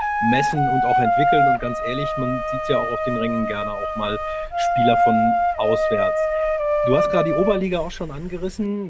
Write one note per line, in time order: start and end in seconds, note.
0.00 0.53 G#5
0.54 1.04 F#5
1.04 1.57 F5
1.58 4.48 D#5
4.50 5.54 F5
5.54 6.58 D#5
6.58 7.63 D5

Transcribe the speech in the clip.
messen und auch entwickeln. Und ganz ehrlich, man sieht ja auch auf den Rängen gerne auch mal Spieler von auswärts. Du hast gerade die Oberliga auch schon angerissen.